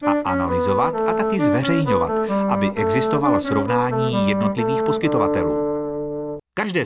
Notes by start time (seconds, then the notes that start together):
0.01 D4
0.25 C#4
0.46 B3
0.92 A3
1.37 D4
1.60 C#4
1.84 B3
2.06 A3
2.27 G3
2.75 A3
3.21 D4
3.42 C#4
3.65 B3
3.90 A3
4.11 G3
4.56 A3
5.00 D3